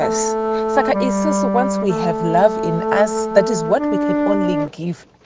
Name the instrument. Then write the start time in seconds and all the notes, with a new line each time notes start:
bassoon
0.00 A3
0.92 G3
1.87 A3
3.78 D4